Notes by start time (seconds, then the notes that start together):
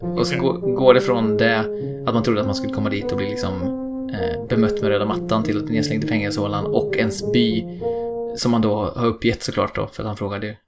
0.01 F3
0.61 G3
1.21 G#3
1.80 C#3
2.39 C4
3.01 B3
3.59 C4
4.17 A#3
4.51 G#3
4.79 G3
5.10 F3
5.39 D#3
5.69 D3
5.98 D#3
6.60 G#3
6.87 G3
7.21 G#3
7.48 F3
7.81 A#3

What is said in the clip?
och så Okej. går, går det från det att man trodde att man skulle komma dit och bli liksom eh, bemött med röda mattan till att bli nedslängd i fängelsehålan och ens by som man då har uppgett såklart då, för att han frågade ju,